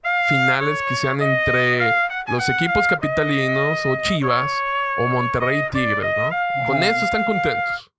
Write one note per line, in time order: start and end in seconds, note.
0.03 0.58 F5
0.58 1.18 C#5
1.19 1.79 D#5
1.79 2.09 F5
2.09 2.24 F#5
2.26 2.38 G#5
2.38 2.68 F#5
2.68 2.98 F5
3.01 4.21 D#5
4.21 5.39 C#5
5.39 5.69 D#5
5.74 6.01 D5
6.01 6.31 D#5
6.31 7.80 F5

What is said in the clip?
finales que sean entre los equipos capitalinos o Chivas o Monterrey Tigres, ¿no? Con eso están contentos.